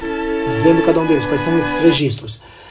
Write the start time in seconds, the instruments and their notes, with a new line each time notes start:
0.00 cello C#4, viola E4, violin A4 A5
0.98 cello B3, viola D4, violin B4 G#5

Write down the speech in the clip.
dizendo cada um deles quais são esses registros.